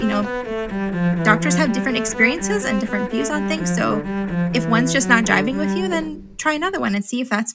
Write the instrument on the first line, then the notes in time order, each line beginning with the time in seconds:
cello
0.00 C4
0.22 B3
0.45 A3
0.70 G3
0.93 F3
1.17 E3
1.40 F3
1.67 G3
1.88 A3
2.13 B3
2.39 G3
2.61 C4
2.88 B3
3.10 A3
3.32 G3
3.59 F3
3.81 D3
4.05 G3
4.30 F3
4.51 E3
4.99 F#3
5.27 D3
5.50 G3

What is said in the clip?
you know, doctors have different experiences and different views on things. So if one's just not driving with you, then try another one and see if that's